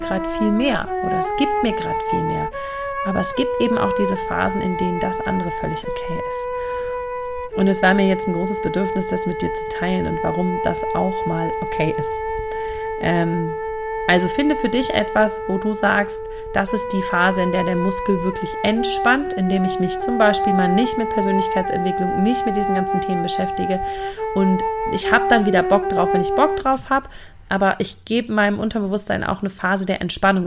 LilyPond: \new Staff \with { instrumentName = "flute" } { \time 4/4 \tempo 4 = 72 e'4 fis'8 gis'8 a'4 cis''4 | b'4 a'2 b'4~ | b'4 a'2.~ | a'1~ |
a'1 | b'2 a'8 g'8 fis'4 | g'4 a'4 g'2~ | g'4 a'4 g'8 fis'8 g'4 | }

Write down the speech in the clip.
gerade viel mehr oder es gibt mir gerade viel mehr. Aber es gibt eben auch diese Phasen, in denen das andere völlig okay ist. Und es war mir jetzt ein großes Bedürfnis, das mit dir zu teilen und warum das auch mal okay ist. Ähm, also finde für dich etwas, wo du sagst, das ist die Phase, in der der Muskel wirklich entspannt, indem ich mich zum Beispiel mal nicht mit Persönlichkeitsentwicklung, nicht mit diesen ganzen Themen beschäftige. Und ich habe dann wieder Bock drauf, wenn ich Bock drauf habe. Aber ich gebe meinem Unterbewusstsein auch eine Phase der Entspannung.